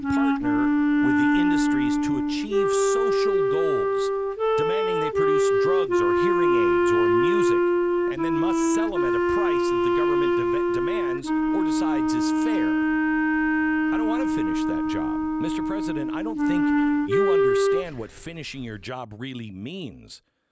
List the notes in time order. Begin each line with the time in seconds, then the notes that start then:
0.00 C#4
0.39 D4
2.48 G4
4.36 A4
5.12 G4
5.88 F4
8.14 E4
8.91 F4
11.23 D#4
16.35 D4
17.07 G4